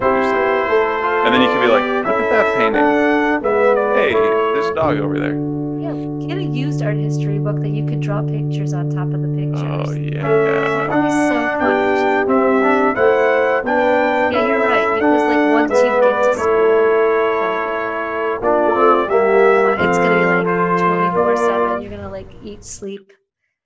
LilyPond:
<<
  \new Staff \with { instrumentName = "trumpet" } { \time 4/4 \tempo 4 = 88 c''2 d''4 e''4 | fis''4 e''8 d''8 cis''4 d''4~ | d''1~ | d''2. e''4 |
fis''4 g''4 e''4 fis''4 | g''4 e''4 fis''4 e''8 d''8 | cis''2. d''4 | e''4 f''4 c''4 d''4 | }
  \new Staff \with { instrumentName = "horn" } { \time 4/4 g'4 a'4. g'8 a'4~ | a'4 b'4 a'2~ | a'1~ | a'1~ |
a'4 g'2 c''4 | b'4 a'2 b'4 | a'2. f'4 | g'4 a'2 ais'4 | }
  \new Staff \with { instrumentName = "trombone" } { \time 4/4 e'4. f'4 g'8 e'4 | d'4 b4 e'4 fis'4~ | fis'1~ | fis'2. cis'4 |
d'2 c'8 d'8 e'4 | d'4 e'4 d'4 b4 | e'2. d'8 c'8 | ais4 c'4 f'2 | }
  \new Staff \with { instrumentName = "tuba" } { \time 4/4 c'8 b8 a4 b4 cis'4 | d'4 gis4 a4 d4~ | d1~ | d2. a4 |
d'4 b4 c'4 a4 | b4 cis'4 d'4 gis4 | a2. ais8 a8 | g4 f2 ais4 | }
>>